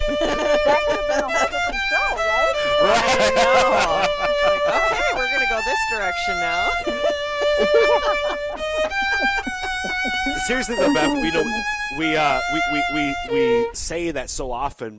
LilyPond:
\new Staff \with { instrumentName = "violin" } { \time 4/4 \tempo 4 = 140 d''2. e''8 f''8 | g''4 e''4 d''4 c''4~ | c''4 d''2 e''8 f''8 | g''4 a''4 f''2 |
d''1 | dis''8. g''4~ g''16 fis''2~ | fis''4 ais''4 gis''2 | f''2. ais'4 | }